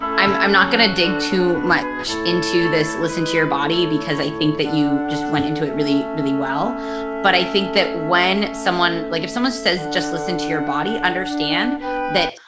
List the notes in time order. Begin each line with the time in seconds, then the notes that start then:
0.00 A3 C#4 E4 A4
0.49 F#3 F#4
1.01 D3 D4
1.28 C#3
1.53 B2 B4
1.81 G#4
2.04 A2 E4 A4 C#5
2.58 A3
3.07 G#3 B4
3.56 A3 A4 C#5
4.10 A2
4.61 D3 D4 F#5
5.65 A3 C#4 E5
9.73 D3 D4 F#5
11.27 D4
11.79 B3 B4 G5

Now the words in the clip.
I'm, I'm not going to dig too much into this listen to your body because I think that you just went into it really, really well but I think that when someone, like if someone says just listen to your body, understand that